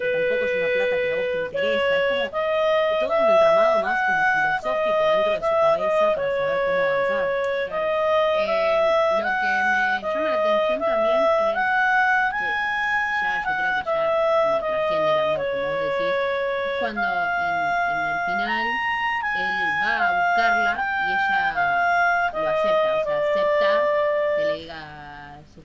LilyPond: \new Staff \with { instrumentName = "clarinet" } { \time 4/4 \tempo 4 = 78 b'2 cis''4 dis''4 | e''4 fis''4 dis''4 e''8 dis''8 | cis''2 dis''4 e''4 | fis''4 dis''4 e''4 fis''4 |
gis''4. fis''8 e''4 dis''4 | cis''2 f''2 | ais''4 gis''4 f''4 g''4 | f''4 dis''4 d''2 | }